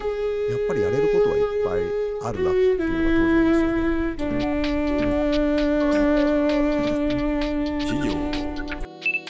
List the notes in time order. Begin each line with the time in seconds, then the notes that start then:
0.00 G#4
2.35 F#4
2.78 E4
4.17 D4